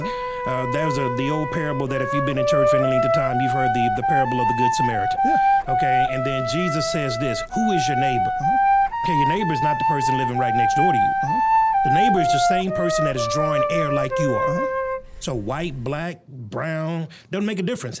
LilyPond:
\new Staff \with { instrumentName = "flute" } { \time 4/4 \tempo 4 = 128 b'1 | cis''4 d''4 e''4 fis''4~ | fis''8 g''8 a''4. fis''8 g''4 | fis''4 e''2. |
fis''2 g''4 ais''4 | a''2 g''2 | a''4 g''4 f''4 dis''4 | d''2 c''2 | }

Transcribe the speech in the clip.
Uh-huh. Uh, there's a the old parable that if you've been in church for any length of time, you've heard the the parable of the good Samaritan. Yeah. Okay, and then Jesus says this: Who is your neighbor? Uh-huh. Okay, your neighbor is not the person living right next door to you. The neighbor is the same person that is drawing air like you are. Uh-huh. So white, black, brown doesn't make a difference.